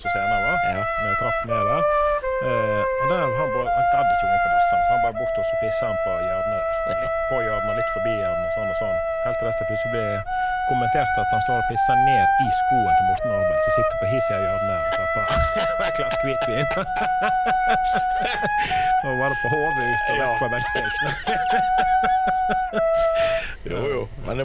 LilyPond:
\new Staff \with { instrumentName = "flute" } { \time 4/4 \tempo 4 = 82 f''4 e''4 d''4 c''4~ | c''4 f''2 e''4~ | e''1~ | e''2 fis''2 |
g''4 fis''4 dis''4 e''4~ | e''2. fis''4~ | fis''4 gis''8 fis''8 gis''2~ | gis''4 fis''2 e''4 | }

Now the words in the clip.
som scenen var, med trapp ned der. Eh, og der han, bare, han gadd ikke gå inn på dassene, så han bare bort og så pissa han på hjørnet der. Ja. Litt på hjørnet litt forbi hjørnet og sånn og sånn. Helt til det plutselig blir kommentert at han står og pisser ned i skoen til Morten Abel, som sitter på his i hjørnet og slapper et glass hvitvin. Så var det på hodet ut og vekk fra backstage. Jo, jo, men det